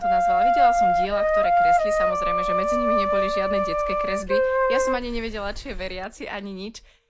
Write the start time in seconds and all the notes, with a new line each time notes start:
0.00 F5
1.08 D#5
1.43 F5
1.78 D#5
2.11 D5
4.29 C5